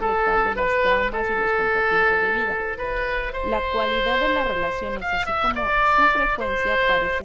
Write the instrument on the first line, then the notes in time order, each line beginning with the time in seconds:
oboe
0.00 A4
0.56 B4
1.12 A4
2.78 B4
3.32 C5
5.01 F5
5.26 E5
5.55 D5
6.39 C5